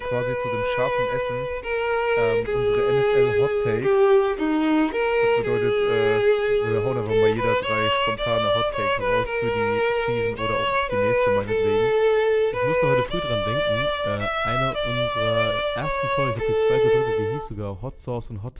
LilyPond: \new Staff \with { instrumentName = "violin" } { \time 4/4 \tempo 4 = 110 b'2. ais'4~ | ais'8 gis'2~ gis'8 g'4 | dis'4 ais'4 gis'2~ | gis'4 a'8 b'8 cis''4 d''4 |
cis''8 b'8 ais'2 cis''4 | b'4 a'2 b'4 | d''2 e''4 d''4~ | d''4 cis''4 a'2 | }